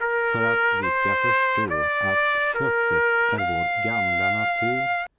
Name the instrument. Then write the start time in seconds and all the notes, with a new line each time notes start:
trumpet
0.00 A#4
0.82 C5
1.69 D5
2.54 A#4
3.37 F5